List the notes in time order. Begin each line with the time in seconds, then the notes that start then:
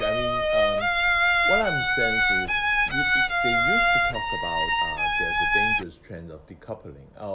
0.00 D#5
0.80 F5
1.64 F#5
2.47 G#5
2.91 F#5
3.29 F5
4.14 A#5
4.97 G#5